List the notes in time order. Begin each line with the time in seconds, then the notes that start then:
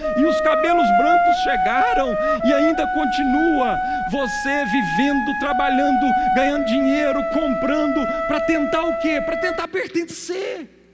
0.00 D#5
0.66 F5
1.34 F#5
2.03 D#5
2.39 E5
2.72 F#5
4.11 G#5
5.46 F#5
6.51 E5